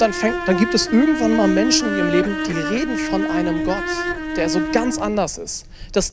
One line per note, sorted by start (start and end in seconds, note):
0.00 0.86 F4
0.86 1.79 D#4
1.79 2.26 D4
2.26 2.49 D#4
2.52 2.76 D4
2.77 3.69 D#4
3.69 4.15 F4
4.15 5.08 D#4